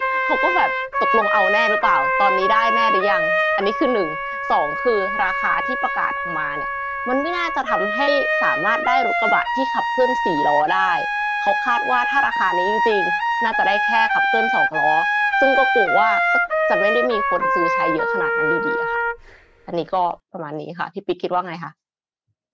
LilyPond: \new Staff \with { instrumentName = "trumpet" } { \time 4/4 \tempo 4 = 100 c''4. cis''8 dis''4 c''4 | cis''4 dis''4 cis''2~ | cis''1~ | cis''8. dis''2 f''4 ais''16~ |
ais''4.~ ais''16 gis''2~ gis''16~ | gis''8 ais''4 gis''8 ais''8 gis''4 g''8~ | g''8 gis''4 g''4 f''4 dis''8~ | dis''8 cis''8 c''4 ais'2 | }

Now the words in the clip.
เขาก็แบบตกลงเอาแน่หรือเปล่า ตอนนี้ได้แน่หรือยังอันนี้คือหนึ่งสองคือราคาที่ประกาศออกมาเนี่ยมันไม่น่าจะทำให้สามารถได้รถกระบะที่ขับเคลื่อนสี่ล้อได้เขาคาดว่าถ้าราคานี้จริงๆ น่าจะได้แค่ขับเคลื่อนสองล้อซึ่งก็กลัวว่าก็จะไม่ได้มีคนซื้อใช้เยอะขนาดนั้นอยู่ดีอะค่ะอันนี้ก็ประมาณนี้ค่ะ พี่ปิ๊กคิดว่าไงคะ